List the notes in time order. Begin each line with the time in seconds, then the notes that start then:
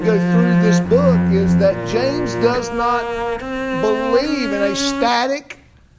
0.00 F3
0.84 F2
1.69 A#2
2.56 A#3
3.40 C4
4.25 C#4